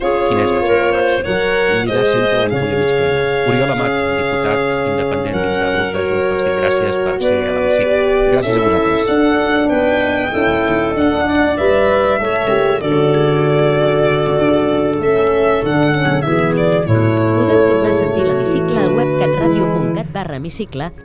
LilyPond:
<<
  \new Staff \with { instrumentName = "violin" } { \time 4/4 \tempo 4 = 96 cis''2 fis''4 dis''4 | f''1~ | f''8 fis''4 cis''2 d''8~ | d''4. e''4 fis''4 g''8~ |
g''4. fis''4 e''4.~ | e''8 d''2.~ d''8 | e''4 fis''4 e''8 d''8 cis''4~ | cis''2 b'2 | }
  \new Staff \with { instrumentName = "clarinet" } { \time 4/4 gis'4 ais'8 c''8 cis''4 c''4 | cis''2 gis'2~ | gis'8 ais'2. b'8~ | b'4. a'2 b'8~ |
b'8 a'4. d''4. cis''8~ | cis''8 a'2.~ a'8~ | a'2 gis'4 e'4~ | e'4 fis'2 e'4 | }
  \new Staff \with { instrumentName = "horn" } { \time 4/4 f'2 ais'4 gis'4~ | gis'2 cis'2~ | cis'4. fis'2~ fis'8~ | fis'8 g'4 e'4 d'4.~ |
d'8 e'4 d'4 b'4 a'8 | g'8 fis'2.~ fis'8 | cis'4 d'8 cis'8 b4 a4~ | a2. gis4 | }
  \new Staff \with { instrumentName = "tuba" } { \time 4/4 cis'8 c'8 ais4 fis4 gis4 | cis1~ | cis8 fis2. b8~ | b4. cis'4 d'4 b8~ |
b8 cis'4 d'4 g4 a8~ | a8 d2~ d8 d'4 | a4 d4 e4 a,4 | a8 gis8 fis8 e8 d4 e4 | }
>>